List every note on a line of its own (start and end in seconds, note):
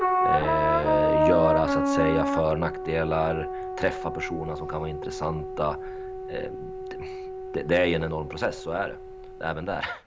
0.00 0.41 F#4
0.43 0.84 E4
0.84 1.63 D#4
1.63 2.44 C#4
2.44 9.73 F#4